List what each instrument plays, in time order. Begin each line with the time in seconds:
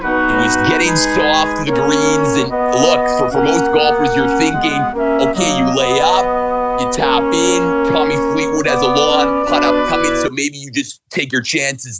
0.00 bassoon B2, clarinet D#4, oboe F#4, flute B4
0.84 bassoon G#3, oboe G#4
1.65 bassoon A#3, clarinet C#4, oboe F#4, flute C#5
2.47 clarinet B3, bassoon B3, flute D#5
3.29 bassoon A#3, clarinet C#4, flute F#5
3.72 clarinet B3
4.13 clarinet C#4
4.52 bassoon G#3, clarinet B3
4.93 bassoon A#3, clarinet C#4, flute E5
5.33 bassoon F#3, clarinet A#3, flute D#5
5.77 bassoon B3, clarinet B3
6.98 bassoon A#3, clarinet C#4, flute C#5
8.64 clarinet B3, bassoon B3, flute D5
9.07 clarinet C#4
9.45 bassoon B2, clarinet D4, oboe B4
9.87 clarinet E4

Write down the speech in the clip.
it was getting soft to the greens. And look, for, for most golfers, you're thinking, okay, you lay up, you tap in. Tommy Fleetwood has a long putt up coming, so maybe you just take your chances